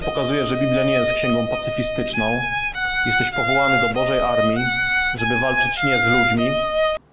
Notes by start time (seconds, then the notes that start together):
0.01 D#5
2.12 G#5
2.74 F#5
3.32 F5
3.95 D#5
4.55 F#5
5.18 G#5
5.76 F5
6.37 D#5